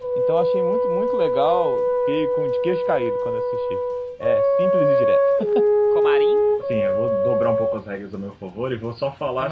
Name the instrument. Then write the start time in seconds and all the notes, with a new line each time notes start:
horn
0.00 B4
4.19 C#5
5.39 G#4
6.60 C#5